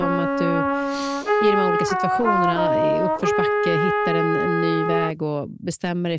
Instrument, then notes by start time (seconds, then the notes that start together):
trombone
0.00 C#4
1.26 G#4
1.89 F#4
2.24 F4
2.55 D#4
3.22 G#4